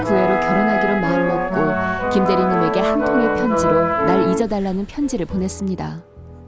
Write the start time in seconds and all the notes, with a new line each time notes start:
0.00 E3 G#4 E5
0.07 B3
1.01 F3 C#4 C#5
1.25 B3
1.49 F#3 A3 F#4
1.99 G#3 B3 B4
2.23 E4
2.48 A3 C#5
2.72 A3 D5
2.97 D3 F#4 B4
3.23 G#3
3.35 F#3
3.47 E3 G#3 E4
3.96 A2 C#4 A4